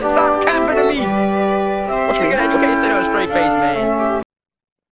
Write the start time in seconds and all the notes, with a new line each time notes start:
0.00 B3 D4 G4 D5
0.46 C4 E4 E5
0.70 F#4 A4
0.94 G3 G4 B4 D5
1.85 C4 C5 E5
2.32 C#4 E4 A4 G5
3.28 D4 F5
3.74 A3 C#4 E5
3.98 G4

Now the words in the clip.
Stop capping to me. What you mean? that. You What- can't say that with a straight face, man.